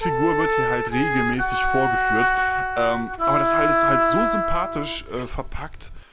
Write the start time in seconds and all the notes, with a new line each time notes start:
0.00 A4
0.90 G#4
1.37 F#4
3.17 E4